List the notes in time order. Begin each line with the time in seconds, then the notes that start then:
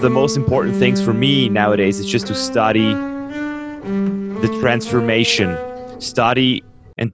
0.00 A3
0.53 G3
2.24 C4
2.77 C#4
3.29 D4
3.83 G3
4.34 A3
4.85 A#3
5.40 B3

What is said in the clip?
the most important things for me nowadays is just to study the transformation study and